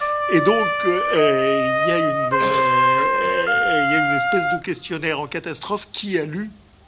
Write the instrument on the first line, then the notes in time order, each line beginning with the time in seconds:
trumpet
0.00 D5
1.16 D#5
2.31 C5
3.46 F5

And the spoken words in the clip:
Et donc, il y, a une, espèce de questionnaire en catastrophe qui a lu